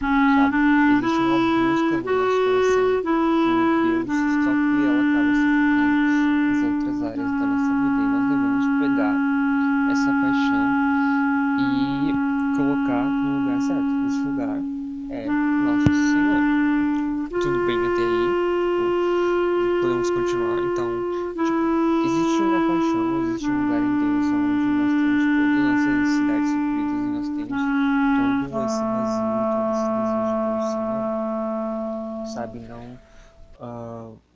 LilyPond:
\new Staff \with { instrumentName = "clarinet" } { \time 4/4 \tempo 4 = 59 cis'8 d'8 e'4 fis'4 e'4 | d'2. cis'4~ | cis'1~ | cis'2. d'4~ |
d'4 f'2.~ | f'4 e'2 d'4~ | d'2. cis'4 | a1 | }